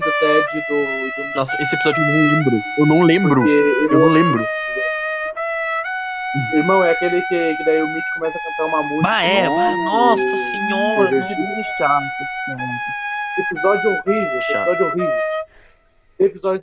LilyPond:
\new Staff \with { instrumentName = "trumpet" } { \time 4/4 \tempo 4 = 124 d''4 e''2 fis''4 | e''4 fis''2 b'4 | cis''4 dis''2 e''4 | fis''1~ |
fis''4 gis''2 ais''4~ | ais''4 gis''2 fis''4~ | fis''2 gis''2 | fis''4 e''2 dis''4 | }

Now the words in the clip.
do Ted e do, e do Mitch. Nossa, esse episódio eu não lembro. Eu não lembro. Porque Eu não lembro. Irmão, é aquele que, que daí o Mitch começa a cantar uma música. Bah, é, não, bah, nossa o- senhora, pervertido. Que chato. Episódio horrível, Chato. episódio horrível. Episódio